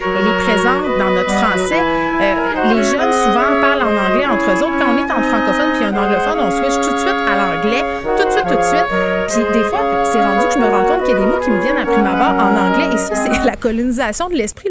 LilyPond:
<<
  \new Staff \with { instrumentName = "flute" } { \time 4/4 \tempo 4 = 142 cis''2 dis''2 | gis''2 fis''8 e''8 fis''4 | e''4 dis''4 cis''4 gis''4~ | gis''2 fis''4 f''4~ |
f''2. fis''4 | f''4 dis''2 f''4~ | f''4 fis''4 dis''4 cis''4 | fis''2 dis''2 | }
  \new Staff \with { instrumentName = "oboe" } { \time 4/4 ais'2 b'2~ | b'4. ais'8 c''8 cis''8 dis''4 | cis''4 c''4 gis'4 cis''4 | dis''2 c''4 cis''4~ |
cis''2.~ cis''8 c''8 | cis''2 c''4 cis''4~ | cis''2 b'8 ais'8 gis'4 | cis''8 b'8 ais'2 gis'8 fis'8 | }
  \new Staff \with { instrumentName = "clarinet" } { \time 4/4 fis'2. b8 fis'8 | e'2 fis'4 gis'4~ | gis'4. fis'8 e'2 | dis'2 gis'2~ |
gis'2. fis'4 | gis'4 ais'4 gis'2~ | gis'4 fis'2 f'8 dis'8 | cis'2. c'4 | }
  \new Staff \with { instrumentName = "bassoon" } { \time 4/4 fis2 b4 g8 fis8 | e4 e'4 dis'8 cis'8 c'4 | cis'4 gis4 cis4 cis'4 | c'2 gis4 cis'4~ |
cis'2 cis4 dis4 | f4 fis4 gis4 cis4 | cis'8 b8 ais4 b2 | ais8 gis8 fis2 gis4 | }
>>